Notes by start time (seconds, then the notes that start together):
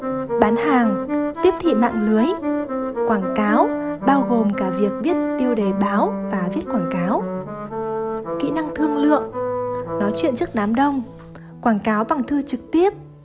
0.00 C4
0.27 A#3
0.81 C4
1.06 D4
1.34 E4
1.63 C4
1.88 F4
2.16 E4
2.41 D4
2.67 C4
2.94 A#3
3.20 C4
3.46 D4
4.00 G3
4.51 C4
5.07 D4
5.59 G3
6.64 C4
7.18 F#3
7.44 G#3
7.69 A3
8.23 E3
8.76 A3
9.31 B3
9.85 E3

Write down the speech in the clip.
bán hàng, tiếp thị mạng lưới, quảng cáo, bao gồm cả việc viết tiêu đề báo và viết quảng cáo. Kỹ năng thương lượng, nói chuyện trước đám đông, quảng cáo bằng thư trực tiếp,